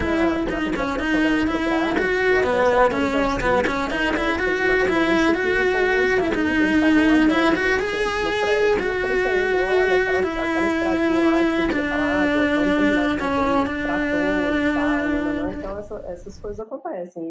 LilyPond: \new Staff \with { instrumentName = "cello" } { \time 4/4 \tempo 4 = 123 e'4 dis'8 cis'8 dis'4 e'4 | fis'4 b4 cis'4 b8 cis'8 | dis'8 e'8 fis'4 e'4 fis'4~ | fis'8. e'16 dis'2 e'8 fis'8 |
gis'2 fis'2~ | fis'4 e'2. | d'2. cis'4 | d'1 | }